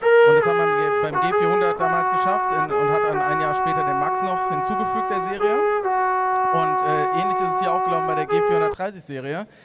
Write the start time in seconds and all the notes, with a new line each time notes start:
0.02 A#4
0.42 G#4
1.14 F#4
1.31 G#4
1.79 F#4
2.69 G#4
3.13 F#4
5.39 G#4
5.83 F#4
8.28 G#4